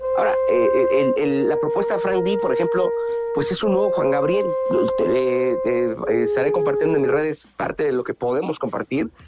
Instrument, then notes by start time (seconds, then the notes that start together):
horn
0.00 C5
1.21 A#4
3.62 C5
6.02 G#4